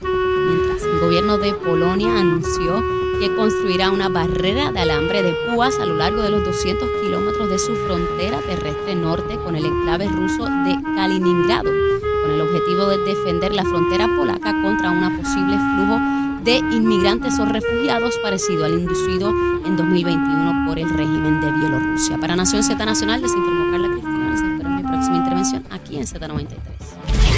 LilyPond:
\new Staff \with { instrumentName = "clarinet" } { \time 4/4 \tempo 4 = 75 fis'4 gis'4 fis'8 f'8 fis'4~ | fis'2 ais'4 gis'4~ | gis'1 | f'8 dis'8 cis'8 dis'8 f'8 g'8 gis'4~ |
gis'4 f'4 dis'4 cis'4~ | cis'8 dis'8 f'8 cis'8 ais'4 gis'8 fis'8 | f'8 dis'8 cis'4 dis'2 | cis'8 dis'8 f'4 dis'8. cis'16 c'4 | }